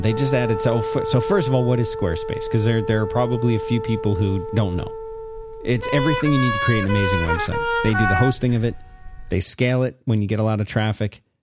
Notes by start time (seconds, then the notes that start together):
0.00 A4
5.81 B4
6.24 C#5
6.87 B4
7.27 A#4
7.36 G#4
7.51 A#4
7.92 F#4